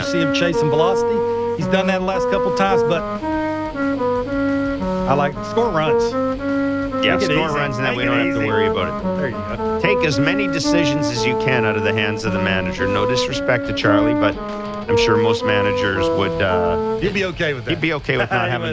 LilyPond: \new Staff \with { instrumentName = "bassoon" } { \time 4/4 \tempo 4 = 113 cis'4 ais2 fis4 | b4 ais8 gis8 dis'4 cis'8 b8 | cis'4 fis4 gis4 ais8 c'8 | cis'4 c'4 gis4 cis'4 |
a8 gis8 fis8 gis8 a8 b8 cis'4 | d'4 a2 fis4 | b4 cis'4 d'4 gis4 | ais4 b4 e4 a4 | }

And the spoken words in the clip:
you see him chasing velocity. He's done that the last couple times, but I like score runs. Yeah, Make it score easy. runs, and then Make we it don't have to worry about it. There you go. Take as many decisions as you can out of the hands of the manager. No disrespect to Charlie, but I'm sure most managers would. Uh, He'd be okay with that. He'd be okay with not having would.